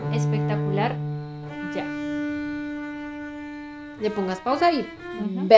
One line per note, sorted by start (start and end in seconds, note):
0.00 1.49 D3
1.49 3.99 D4
4.00 4.47 D#4
4.47 4.97 E4
4.99 5.23 F4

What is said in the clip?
espectacular ya. Le pongas pausa y ve